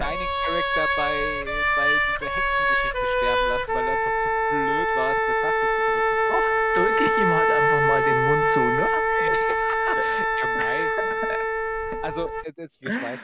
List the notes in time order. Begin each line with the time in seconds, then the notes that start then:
0.02 C#5
1.45 D5
2.21 C#5
2.94 B4
3.67 A4